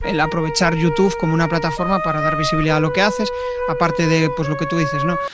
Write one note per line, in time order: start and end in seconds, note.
0.01 1.77 A#4
1.77 2.65 D#5
2.66 4.42 B4
4.42 5.28 C#5